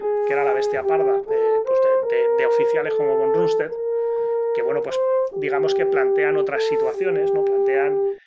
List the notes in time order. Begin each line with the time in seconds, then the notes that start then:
0.00 G#4
0.82 G4
1.26 A4
1.65 C5
2.03 A#4
2.84 A4
3.68 A#4
4.88 C5
5.32 G4
6.52 A4
6.93 G4